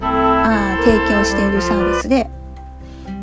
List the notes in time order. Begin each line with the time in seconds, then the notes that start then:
0.00 A3 C4 E4 A4
0.49 E4 A4 C5
0.76 A#3
1.03 A3
1.28 G3
1.52 F3 F4
1.77 B4 D5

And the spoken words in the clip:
あ提供しているサービスで、